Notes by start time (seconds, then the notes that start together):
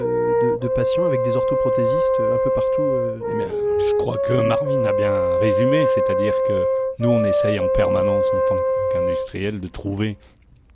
0.00 A#4
0.61 C5
3.20 A#4
3.49 G#4
4.09 C#5
4.65 C5
7.00 D5
7.58 C5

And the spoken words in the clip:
de, de, patients avec des orthoprothésistes un peu partout. Eh bien, je crois que Marvin a bien résumé, c'est-à-dire que nous on essaye en permanence en tant qu'industriel de trouver